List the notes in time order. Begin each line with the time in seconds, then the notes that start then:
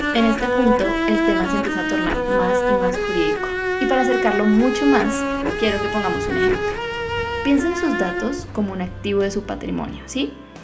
0.00 D4
0.17 C#4
0.39 B3
0.81 E4
1.44 C#4
1.67 D#4
2.12 B3
2.94 G#4
3.36 F#4
4.60 G#4
5.02 C#4
5.49 G#4
6.30 F#4
6.54 G#4
6.75 A#4
7.58 F4